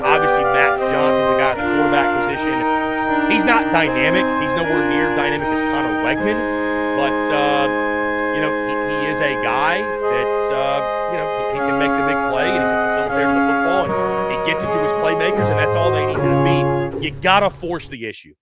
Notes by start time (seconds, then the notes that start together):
0.00 B3 G4 D5 G5
0.42 F5
0.76 C4 C5 D#5
1.52 D4 A#4 F5
1.58 F4
2.31 D#4 G5
3.07 D4
3.85 C4 C5 G#5
4.62 D4 F4 A#4
5.38 D#4 G5
6.13 G#3 C5 G#5
9.98 G#4 D#5
11.54 C#4 C#5 F5
12.31 C4 D#5 F#5
13.08 C#4 C#5 F5
13.85 F#3 A#4 D#5
14.62 G#3 G#4
15.37 G#2 C5
15.78 F#4
16.15 C#3 F4 G#4 C#5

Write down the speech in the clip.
Obviously, Max Johnson's a guy at the quarterback position. He's not dynamic. He's nowhere near dynamic as Conner Weigman, but uh, you know he he is a guy that uh, you know he, he, can make the big play, and he's a facilitator of the football, and he gets it to his playmakers, and that's all they need him to be. You got to force the issue.